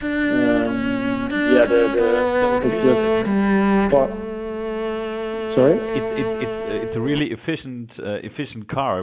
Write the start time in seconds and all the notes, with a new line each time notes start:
0.01 D4
0.65 C#4
1.30 D4
1.65 C#4
1.97 B3
2.61 A3
3.25 G3
3.91 A3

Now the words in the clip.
um, yeah, the the so efficient, just, isn't it? Far, sorry, it's it's it's uh, it's a really efficient uh, efficient car.